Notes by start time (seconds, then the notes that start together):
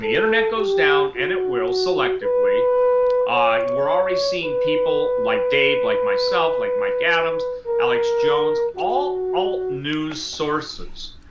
0.00 A4
0.56 G4
1.15 F#4
2.21 B4
3.30 C#5
4.41 B4
7.65 A#4
8.74 F#4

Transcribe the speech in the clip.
the internet goes down, and it will selectively, uh, we're already seeing people like Dave, like myself, like Mike Adams, Alex Jones, all alt news sources